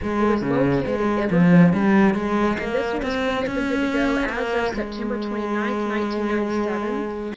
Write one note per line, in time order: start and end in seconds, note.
0.02 0.41 G#3
0.41 0.85 C#3
0.86 1.29 G#3
1.30 1.73 F3
1.73 2.14 G3
2.14 2.57 G#3
2.58 3.01 A#3
3.02 3.45 C4
3.46 4.29 C#4
4.29 4.72 A#3
4.74 7.33 G#3